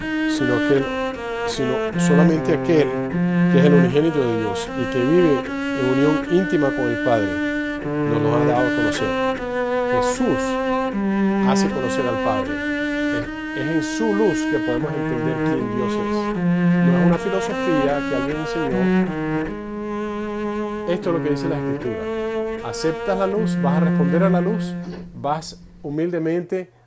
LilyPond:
\new Staff \with { instrumentName = "cello" } { \time 4/4 \tempo 4 = 77 dis'8 d'8 c'8 ais8 a8 f8 c4 | f4 ais4 c'4 cis'4 | d'2 d4 d'8 c'8 | b4 c'4 g4 c'4 |
d'4 dis'2 dis4 | gis4 f4 ais8 c'8 cis'8 ais8 | fis8 dis8 gis2 cis4 | a4 ais4 f2 | }